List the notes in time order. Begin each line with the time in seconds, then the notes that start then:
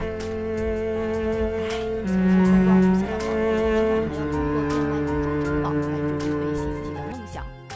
0.00 A3
2.03 F#3
3.06 A3
4.06 D3